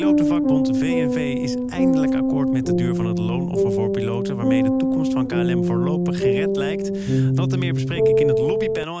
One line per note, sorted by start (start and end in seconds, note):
0.00 0.43 D4
0.43 0.87 C4
0.87 1.76 B3
1.76 2.64 C4
2.65 3.53 F3
3.53 4.41 G3
4.42 5.30 C4
5.31 6.19 F3
6.19 7.06 G3
7.06 7.95 C3
7.96 8.84 A3